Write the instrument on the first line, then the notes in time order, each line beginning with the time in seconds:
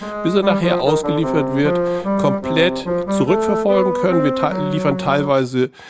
bassoon
0.00 G#3
0.41 G3
0.61 F3
0.84 D#3
1.02 D3
1.20 C3
1.63 F3
2.03 G3
2.41 C3
2.85 F3
3.06 G3
3.25 A3
3.66 B3
4.08 C4
4.49 F#3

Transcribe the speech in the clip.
bis er nachher ausgeliefert wird, komplett zurückverfolgen können. Wir liefern teilweise